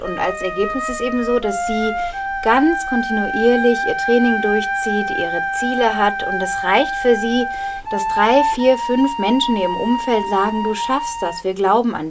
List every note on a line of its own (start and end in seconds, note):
0.02 1.41 D#5
1.41 2.11 F5
2.11 7.83 G5
7.84 8.55 A5
8.57 11.43 A#5